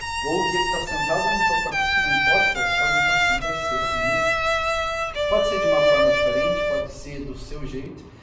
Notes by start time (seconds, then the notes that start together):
0.00 A#5
0.86 A5
1.71 G5
2.54 F5
3.41 E5
5.15 D5